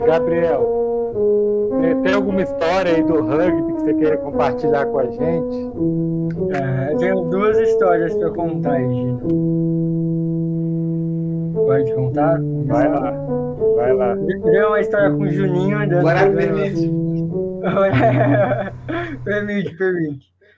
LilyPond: \new Staff \with { instrumentName = "tuba" } { \time 4/4 \tempo 4 = 104 b4 ais4 gis4 c'4 | cis'4 dis'4 e'8 dis'8 cis'8 b8 | ais4 b4 e4 fis4 | b4 a4 gis8 e8 b4 |
e1 | a4 d4 d'8 cis'8 b8 a8 | g4 a4 d2 | g4 e4 fis4 b,4 | }